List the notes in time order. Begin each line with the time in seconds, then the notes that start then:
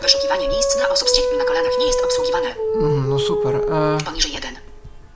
0.00 C#5
1.02 B4
2.55 A4
3.02 G#4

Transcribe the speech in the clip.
Wyszukiwanie miejsc dla osób z dziećmi na kolanach nie jest obsługiwane. mhm, no super. E, Poniżej 1.